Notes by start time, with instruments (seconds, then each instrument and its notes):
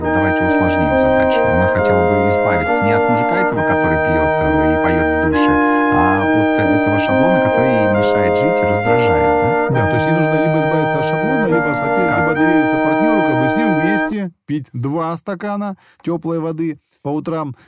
0.00 trombone D#4, tuba D#4, horn A#4, trumpet G5
0.46 tuba D4
0.89 tuba C4, horn C5
1.33 tuba A#3
1.77 tuba G#3, trumpet F5
2.66 tuba A#3, trombone D4, horn A#4
3.54 tuba D#3, trombone D#4, trumpet G5
4.44 tuba D#4
5.31 tuba D4, trombone F4, trumpet G#5
6.18 trombone D#4, tuba D#4, trumpet G5
6.61 tuba D4
7.07 tuba C4, horn C5
7.51 tuba A#3
7.94 tuba G#3, trumpet F5
8.83 tuba A#3, trombone D4, horn A#4
9.71 tuba D#3, trombone D#4, trumpet G5
11.47 tuba A#3, trombone D4, trumpet F5
12.34 tuba D#4, trombone D#4, trumpet G5